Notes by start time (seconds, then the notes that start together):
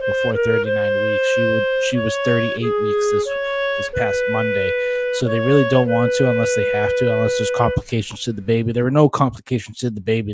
0.00 C5
0.33 A#4
0.64 C5
1.93 C#5
2.60 G#4
3.25 C#5
3.92 B4
5.24 C#5
5.85 B4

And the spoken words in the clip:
before 39 weeks. She would she was 38 weeks this this past Monday. So they really don't want to unless they have to, unless there's complications to the baby. There were no complications to the baby.